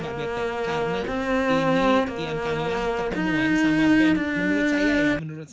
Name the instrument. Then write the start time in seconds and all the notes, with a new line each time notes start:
cello
0.00 A#3
1.07 C4
2.07 A#3
3.15 D#4
4.15 D4